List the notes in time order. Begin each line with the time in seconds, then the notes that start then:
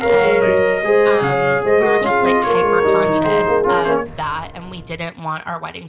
0.00 A#3 A#4 C#5 F5
0.21 G#3
0.41 F#3 D#5
0.82 G#3 G#4 C5
1.20 C#3 C#5 F5
1.64 G#3 C5 D#5
1.80 F#4 A#4
2.01 C#4 F4 G#4 F5
2.20 C4 D#5
2.42 A#3 A#4 C#5
2.61 G#3
2.83 G3 D#4
3.06 D#3
3.23 G#3 G#4 C5
3.48 A#3
3.63 C#4 F4 A#4
3.84 A#3 C#4 C5
3.95 C#5